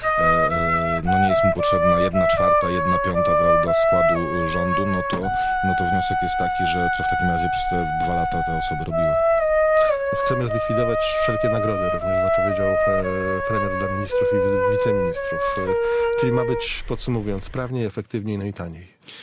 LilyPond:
\new Staff \with { instrumentName = "flute" } { \time 4/4 \tempo 4 = 115 dis''4 e''4 fis''8 e''8 d''4 | e''8 d''8 cis''4 d''4 e''4 | cis''2 fis''2~ | fis''1~ |
fis''4 e''4 dis''4 cis''4 | dis''2. e''4 | dis''4 cis''2 b'4~ | b'4 cis''4 ais'2 | }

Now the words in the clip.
e, e, no nie jest mu potrzebna jedna czwarta, jedna piąta prawda, składu rządu, no to, no to wniosek jest taki, że co w takim razie przez te dwa lata te osoby robiły. Chcemy zlikwidować wszelkie nagrody, również zapowiedział e, premier dla ministrów i wiceministrów. E, czyli ma być, podsumowując, sprawniej, efektywniej, no i taniej.